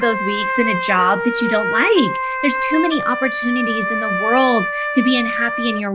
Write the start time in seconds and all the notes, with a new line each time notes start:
0.00 C5
0.97 A#4
1.95 C5
2.90 D5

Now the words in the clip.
those weeks in a job that you don't like? There's too many opportunities in the world to be unhappy in your